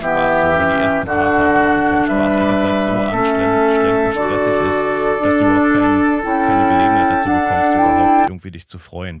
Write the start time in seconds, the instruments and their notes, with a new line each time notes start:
0.00 bassoon E3, clarinet B3, oboe G4, flute E5
0.53 clarinet C#4
1.04 bassoon D3, clarinet D4, oboe F#4, flute F#5
2.07 bassoon G3, oboe B4, flute E5
3.11 bassoon A3, clarinet C#4, oboe A4
4.13 bassoon D3, clarinet F#4, flute D5
5.18 bassoon D4, clarinet D4
6.22 bassoon C#4, clarinet E4, flute G5
7.22 clarinet D4, bassoon D4, flute F#5
7.77 clarinet E4, flute G5